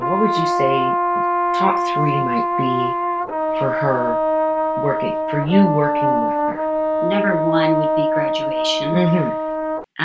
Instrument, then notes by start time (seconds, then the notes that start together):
trombone
0.00 F4
3.29 D#4
5.47 D4
6.54 D#4